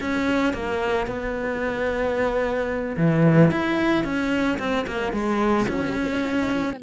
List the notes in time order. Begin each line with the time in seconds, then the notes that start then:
0.00 C#4
0.53 A#3
1.07 B3
2.97 E3
3.51 E4
4.04 C#4
4.58 C4
4.86 A#3
5.12 G#3
5.68 C#4